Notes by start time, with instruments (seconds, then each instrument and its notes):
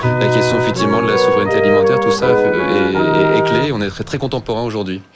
0.00 tuba B2, trombone D#4, horn F#4, trumpet B4
0.73 tuba F#3, trombone C#4, horn A#4, trumpet C#5
1.09 trombone B3
1.44 tuba G3, trombone A#3, trumpet D#5
1.83 trumpet C#5
2.19 tuba G#3, trombone B3, horn D#4, trumpet B4
2.55 trombone C#4, horn F4
2.92 tuba D#3, trombone D#4, horn G4, trumpet A#4